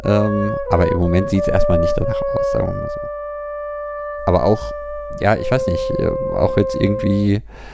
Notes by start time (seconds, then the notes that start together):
0.02 C#5
0.65 B4
1.01 C#5
1.34 D5
2.00 C#5
2.65 D5
5.33 C5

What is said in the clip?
Ähm, aber im Moment sieht es erstmal nicht danach aus, sagen wir mal so. Aber auch, ja, ich weiß nicht, äh, auch jetzt irgendwie